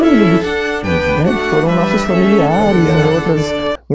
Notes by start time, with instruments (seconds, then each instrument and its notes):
0.00 cello C#4, viola E4, violin A4 E5
0.42 viola D4, cello D4, violin F#5
0.83 cello B3, violin B4 G5
1.24 cello A3, violin F#4 F#5
1.65 cello G3, violin B4 E5
2.08 cello A3, viola C#4, violin A4
2.49 cello D3, viola D4, violin F#5
3.36 violin D5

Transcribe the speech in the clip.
amigos, uhum. né, que foram nossos familiares, familiares. Em, outras, em